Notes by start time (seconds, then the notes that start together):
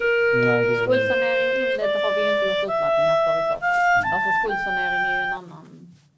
0.00 A#4
0.90 C5
1.80 D5
2.67 E5
3.61 F5
4.03 A5
4.48 G5